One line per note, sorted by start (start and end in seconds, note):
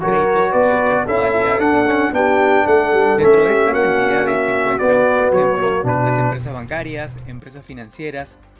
0.00 0.53 F#3
0.00 1.06 F#4
0.00 0.51 A#4
0.00 0.52 C#5
0.51 1.06 B3
0.51 1.04 B4
0.51 1.05 D5
1.05 1.57 C#4
1.05 1.58 E4
1.05 2.12 A4
1.05 1.60 E5
1.57 2.10 D4
1.57 1.85 D4
1.57 2.13 F#5
1.87 2.12 C#4
2.12 2.65 B3
2.12 3.18 D4
2.12 2.65 G4
2.12 2.67 G5
2.65 2.92 A3
2.65 3.44 A4
2.65 3.20 F#5
2.92 3.19 G3
3.21 3.72 A3
3.21 4.78 C#4
3.21 3.73 E5
3.46 3.70 G4
3.70 4.78 A#3
3.70 6.35 F#4
3.70 4.27 F#5
4.27 4.78 E5
4.78 5.58 B3
4.78 5.31 B3
4.78 5.31 D5
5.31 5.83 F#3
5.31 5.86 C#5
5.58 5.83 A#3
5.83 6.36 B2
5.83 6.36 D4
5.83 6.40 B4